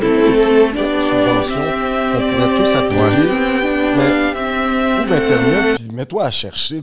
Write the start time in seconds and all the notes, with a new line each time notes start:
0.00 A3 C4 E4 A4
0.36 A4
0.72 B3 D4 G4 D5
1.46 C4 E5
2.19 D5
2.89 B3 D4 G5
3.27 C4
3.62 D4
3.98 F5
4.34 C4 E5
5.07 A3 A4 F#5